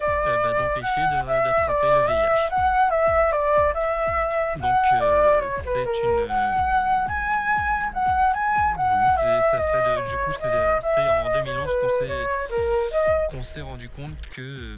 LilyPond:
\new Staff \with { instrumentName = "flute" } { \time 4/4 \tempo 4 = 144 d''2 fis''4 e''4 | d''4 e''4 fis''4 e''4 | d''4 e''2 fis''4 | d''4 cis''8 b'8 ais'4 fis''4~ |
fis''4 gis''2 fis''4 | gis''4 fis''4 e''4 dis''4 | cis''4 dis''4 e''4 dis''8 cis''8 | b'4 cis''4 ais'4 dis''4 | }